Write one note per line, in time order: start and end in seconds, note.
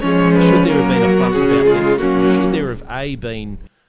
0.00 0.68 F3
0.00 0.67 G#3
0.00 1.00 C#4
0.00 0.33 C#5
0.34 0.66 B4
0.67 1.34 F#3
0.67 1.16 A#3
0.67 1.32 A#4
1.02 1.66 F#4
1.18 1.34 B3
1.32 2.01 C#3
1.32 1.65 C#4
1.32 1.97 G#4
1.65 1.98 G#3
1.65 1.98 F4
1.97 2.67 F#3
1.97 2.64 A#3
1.97 2.66 C#4
1.97 2.63 F#4